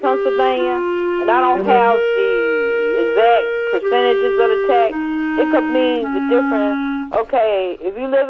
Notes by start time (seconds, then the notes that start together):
0.00 G4
0.56 F4
1.64 A#4
3.81 G4
4.89 D#4
6.00 C#4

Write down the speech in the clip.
Pennsylvania, and I don't Mhm. have the exact percentages of the tax, it could mean the different. Okay, if you live